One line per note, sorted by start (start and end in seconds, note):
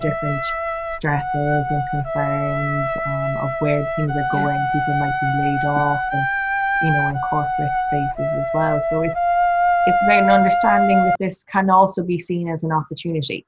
0.00 1.00 E5
1.03 2.04 F#5
2.04 4.07 E5
4.07 6.10 F#5
6.10 7.11 G5
7.12 8.14 F#5
8.14 9.14 E5
9.14 11.15 F5